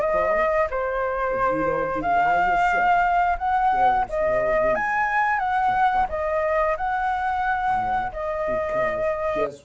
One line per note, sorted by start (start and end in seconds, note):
0.00 0.67 D#5
0.70 2.01 C5
2.01 3.36 F5
3.38 4.05 F#5
4.09 4.75 D#5
4.75 5.39 G#5
5.39 6.06 F#5
6.09 6.76 D#5
6.77 8.11 F#5
8.12 9.47 D#5